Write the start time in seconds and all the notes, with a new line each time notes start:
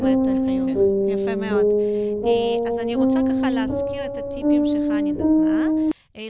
0.00 C4
0.74 G3
1.47 G#3
2.23 A#3
2.94 C4
3.69 C#4
4.41 D4
5.20 D#4